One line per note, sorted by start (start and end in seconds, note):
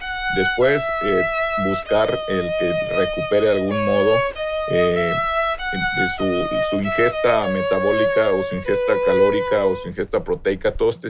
0.00 0.61 F#5
0.61 1.84 E5
1.86 3.70 D#5
3.70 4.32 C#5
4.35 4.95 D#5
4.95 5.57 E5
5.58 6.18 F#5
6.18 6.80 D#5
6.84 7.12 E5
7.12 7.42 D#5
7.42 8.64 C#5
8.64 9.88 B4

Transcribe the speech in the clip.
Después, eh, buscar el que recupere de algún modo eh, de su, su, ingesta metabólica o su ingesta calórica o su ingesta proteica, todo esté